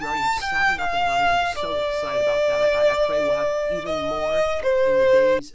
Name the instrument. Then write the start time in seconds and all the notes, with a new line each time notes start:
violin
0.00 A5
0.41 G5
0.78 F5
1.55 D5
3.85 D#5
4.63 C5